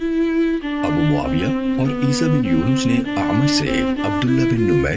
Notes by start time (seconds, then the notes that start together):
0.00 E4
0.62 D4
1.23 C4
1.84 B3
2.44 C4
3.05 D4
3.65 C4
3.96 D4
4.27 E4
4.56 F4